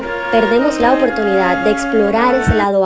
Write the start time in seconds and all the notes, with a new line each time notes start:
0.00 A#3 F4 A#4 C#5
0.55 C4 D#4 D#5
0.80 G#4
1.07 C#4 F5
2.13 A3 A4 F#5
2.41 D#4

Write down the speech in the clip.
perdemos la oportunidad de explorar ese lado